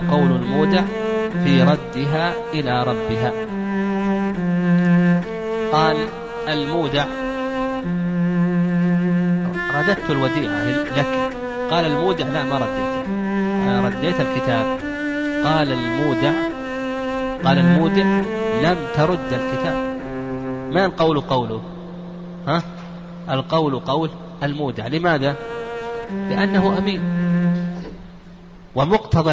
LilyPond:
\new Staff \with { instrumentName = "cello" } { \time 4/4 \tempo 4 = 69 f8 g8 a8 f8 ais4 a4 | g4 f4 a4 ais4 | c'4 f2 f'8 e'8 | d'8 c'8 b4 c'4 g4 |
c'4 d'4 e'4 c'4 | f8 g8 a8 ais8 c'4 c4 | f1~ | f4 ais4 g4 f4 | }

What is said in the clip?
قول المودع في ردها إلى ربها. قال المودع رددت الوديعة لك. قال المودع لا ما رديته. قال رديت الكتاب. قال المودع قال المودع لم ترد الكتاب. ما القول قوله؟ ها؟ القول قول المودع. لماذا؟ لأنه أمين. ومقتضى